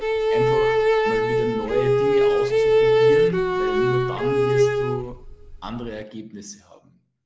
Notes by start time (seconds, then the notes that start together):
0.00 A4
1.68 G#4
2.50 A4
3.32 F#4
4.17 G#4